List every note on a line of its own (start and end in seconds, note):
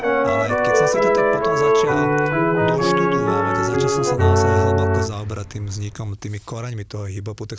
0.00 0.46 A#3
0.00 0.48 C#4
0.00 0.48 C#5
0.00 0.26 F#5
0.26 0.48 E5
0.46 0.69 B3
0.46 0.92 F#4
0.46 1.41 B4
0.46 0.94 D5
0.70 0.93 A3
0.92 1.39 G#3
0.92 1.85 E4
0.92 1.16 E5
1.16 1.39 D5
1.39 1.86 A3
1.39 2.32 A4
1.39 1.86 C#5
1.86 2.32 D3
1.86 2.31 F#4
1.86 2.77 B4
2.31 2.78 E3
2.31 2.54 E4
2.31 3.48 G#4
2.56 2.79 D#4
2.77 3.25 F3
2.77 4.04 C#4
2.77 3.23 C#5
3.25 3.71 F#3
3.25 3.72 A4
3.48 3.94 F#4
3.72 4.16 C#3
3.72 4.18 G#4
3.95 4.17 F4
4.04 4.15 B3
4.16 5.08 F#2
4.16 5.11 A3
4.16 5.09 C#4
4.16 5.10 F#4